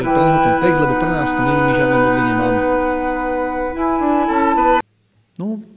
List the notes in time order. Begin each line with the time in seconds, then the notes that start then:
0.00 E3 E4 B4 G5
0.58 B3 F#5
0.84 D#4
3.72 E4 G#5
3.99 D4
4.27 C#4 A4 A5
4.54 B3 B4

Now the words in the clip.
je pre neho ten text, lebo pre nás to není, my žiadne modly nemáme. No,